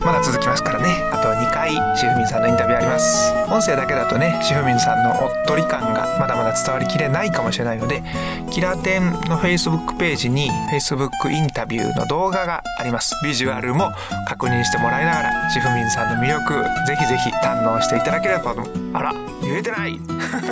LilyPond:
\new Staff \with { instrumentName = "flute" } { \time 4/4 \tempo 4 = 104 b'8 cis''8 dis''4 e''4 fis''4 | e''4 dis''4 e''2 | fis''4 dis''4 e''2~ | e''4 fis''2.~ |
fis''1~ | fis''1~ | fis''4 gis''2. | fis''2 e''2 | }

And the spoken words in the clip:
まだ続きますからね。あと2回シフミンさんのインタビューあります。音声だけだとねシフミンさんのおっとり感がまだまだ伝わりきれないかもしれないので キラテンの Facebook ページに Facebook インタビューの動画があります。ビジュアルも確認してもらいながらシフミンさんの魅力ぜひぜひ堪能していただければとあら言えてない。